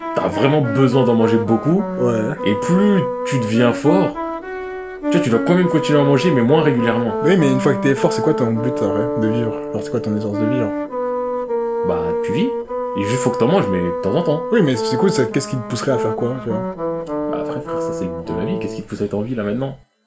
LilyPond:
\new Staff \with { instrumentName = "bassoon" } { \time 4/4 \tempo 4 = 102 e'8 dis'8 cis'8 b8 ais8 gis8 fis4 | b2 cis'8 d'8 e'8 fis'8~ | fis'8 d'8 cis'8 b4. ais8 b8 | a8 g4 a4 d4.~ |
d4. d'4 b4 ais8~ | ais4. b2~ b8~ | b4 a4 gis4 a8 gis8 | fis8 e8 d4 e4 a,4 | }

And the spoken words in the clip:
t'as vraiment besoin d'en manger beaucoup. ouais. Et plus tu deviens fort, tu vois, tu dois quand même continuer à manger, mais moins régulièrement. Oui, mais une fois que t'es fort, c'est quoi ton but après de vivre? Genre, c'est quoi ton essence de vivre? Bah, tu vis. Et juste faut que t'en manges, mais de temps en temps. Oui, mais c'est cool, c'est- qu'est-ce qui te pousserait à faire quoi, tu vois? Bah après, frère, ça c'est de la vie. Qu'est-ce qui te pousse à être en vie là maintenant?